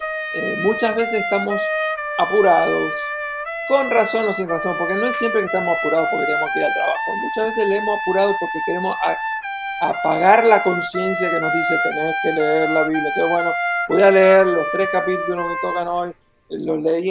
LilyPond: \new Staff \with { instrumentName = "trumpet" } { \time 4/4 \tempo 4 = 121 dis''2 f''4 dis''4 | d''2. e''4~ | e''4 d''2 e''4 | f''4 g''4 a''2~ |
a''2. g''4 | f''2 e''4 f''4 | g''4 f''4 g''4 f''4 | e''4 d''2 c''4 | }